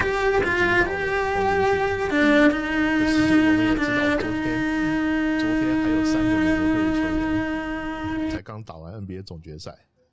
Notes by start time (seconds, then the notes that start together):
0.00 G4
0.43 F4
0.85 G4
2.10 D4
2.51 D#4
3.77 D4
4.21 D#4